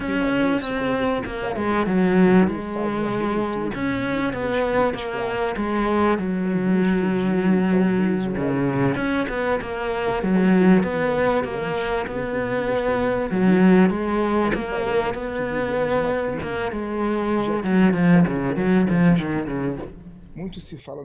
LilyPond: \new Staff \with { instrumentName = "cello" } { \time 4/4 \tempo 4 = 97 cis'4 c'4 ais8 gis8 fis4 | gis2 cis'4 b4 | ais4 gis4 fis2~ | fis4. cis4 cis'8 b8 ais8~ |
ais8 fis4 b4 ais4 b8~ | b4. fis4 gis4 ais8~ | ais8 b2 ais8 gis4~ | gis8 fis8 f8 cis8 fis8 f8 dis8 cis8 | }